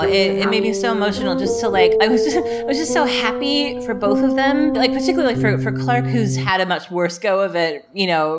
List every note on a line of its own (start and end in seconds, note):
0.00 1.15 G3
1.16 1.44 C4
1.45 1.74 A#3
1.74 2.31 A3
2.31 2.87 A#3
2.87 4.02 B3
4.04 5.34 C4
5.34 6.49 C3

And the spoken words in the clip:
It, it made me so emotional just to like I was just I was just so happy for both of them. Like particularly for for Clarke who's had a much worse go of it, you know,